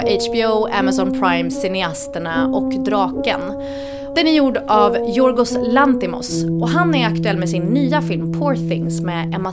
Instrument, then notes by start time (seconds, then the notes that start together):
tuba
0.00 A#3
0.78 C4
1.51 C#4
2.34 C4
3.15 C#4
4.72 A#3
5.49 B3
6.28 E3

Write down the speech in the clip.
HBO, Amazon Prime, Cineasterna och Draken. Den är gjord av Yorgos Lantimos och han är aktuell med sin nya film Poor Things med Emma